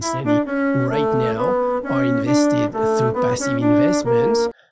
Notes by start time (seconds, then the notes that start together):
0.01 E4
0.24 D4
0.45 C#4
0.89 A3
1.36 B3
1.83 C#4
2.25 D4
2.73 A3
3.13 B3
3.39 C#4
3.60 D4
4.04 A#3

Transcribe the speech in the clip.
Stanley right now are invested through passive investments.